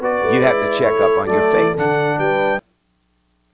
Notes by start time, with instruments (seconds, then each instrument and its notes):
0.00 tuba B3, trombone F#4, horn B4, trumpet D5
0.22 tuba A3
0.40 tuba G#3, trombone E4
0.83 tuba A3, horn A4, trumpet C#5
1.25 tuba F#3, trombone A3, trumpet D5
1.53 tuba E3
1.77 tuba D3, trombone D4, trumpet F#5
2.18 tuba G3, horn B4, trumpet G5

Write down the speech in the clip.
you have to check up on your faith.